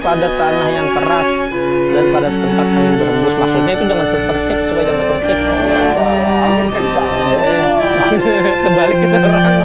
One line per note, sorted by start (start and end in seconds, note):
0.00 0.75 B3
0.00 1.51 F#4
0.00 0.73 D#5
0.00 1.85 G#5
0.73 1.51 C#4
0.73 1.47 C#5
1.50 2.24 C#3
1.50 2.25 F4
1.50 2.25 B4
1.89 5.21 F#5
2.24 2.98 F#3
2.24 2.98 C#4
2.24 3.72 A4
2.98 3.73 D3
2.98 3.71 D4
3.71 4.83 D4
3.71 5.20 A4
3.71 6.67 D5
4.83 5.20 C4
5.21 5.57 A#3
5.21 5.95 D4
5.21 5.96 G5
5.57 5.94 A3
5.95 6.71 G3
5.95 7.43 G4
5.95 6.70 A#5
6.67 7.44 C4
6.67 7.41 D#5
6.67 7.80 A5
7.44 7.78 D4
7.44 9.63 F4
7.44 8.19 D5
7.78 8.15 E4
7.78 8.16 G5
8.16 8.90 F4
8.16 9.29 C5
8.16 8.90 A5
8.91 9.63 F3
8.91 9.63 G5
9.29 9.63 D5